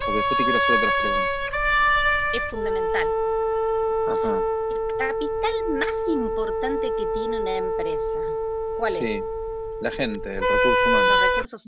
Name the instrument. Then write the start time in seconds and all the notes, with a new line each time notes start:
oboe
0.00 C#5
1.51 D5
2.52 A4
10.41 B4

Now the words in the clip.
Porque después te quiero hacer otras preguntas. Es fundamental. El capital más importante que tiene una empresa, ¿cuál sí, es? La gente, el recurso humano. Los recursos